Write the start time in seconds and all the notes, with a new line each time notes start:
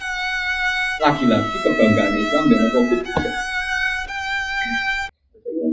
0.00 F#5
0.99 E5
3.05 F#5
4.07 G5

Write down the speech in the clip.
Lagi-lagi kebanggaan Islam ben apa hujjah. Wong